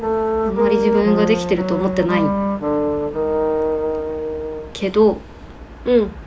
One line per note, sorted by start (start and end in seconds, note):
0.00 0.52 A3
0.55 1.03 A#3
1.03 1.55 F3
1.56 2.07 F#3
2.07 2.59 G3
2.59 3.11 D3
3.12 4.67 D#3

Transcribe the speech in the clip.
あんまり自分ができてると思ってないけどうん